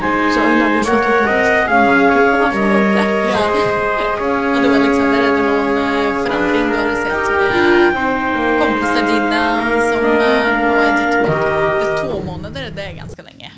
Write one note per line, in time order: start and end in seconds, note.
0.00 0.84 G#3
0.00 0.83 D#4
0.00 0.84 C5
0.00 0.84 G#5
0.84 1.25 A#3
0.84 1.65 A#4
0.84 1.26 C#5
0.84 1.69 F#5
1.26 1.68 C4
1.26 1.67 D#5
1.65 2.51 C#4
1.65 2.49 G#4
1.65 2.09 F5
1.65 2.52 F5
2.09 3.34 C#5
2.51 3.34 G3
2.51 3.33 A#4
2.51 4.20 D#5
3.33 4.18 G#3
3.33 7.08 G#4
3.33 4.17 C5
4.18 6.27 C#4
4.18 6.26 C#5
4.18 7.08 F5
6.27 7.06 D4
6.27 6.69 B4
6.69 7.94 A#4
7.06 7.48 D#4
7.06 8.74 G5
7.13 7.53 G4
7.52 7.93 D4
7.52 7.94 F4
7.93 8.34 C4
7.93 10.01 D#4
7.93 9.59 C5
8.35 8.75 A#3
8.75 9.58 G#3
8.75 10.02 F5
9.59 11.25 A#3
9.59 12.09 A#4
10.01 10.22 D4
10.01 10.42 D#5
10.23 10.44 C4
10.42 11.28 D4
10.42 11.25 F5
11.26 12.10 D#3
11.26 12.14 G4
11.26 12.09 D#5